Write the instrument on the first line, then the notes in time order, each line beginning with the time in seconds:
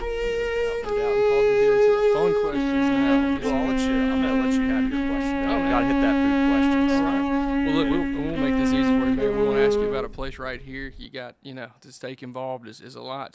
viola
0.00 A#4
0.83 G#4
2.53 C#4
3.42 C4
4.91 C#4
8.35 C4
9.18 G#3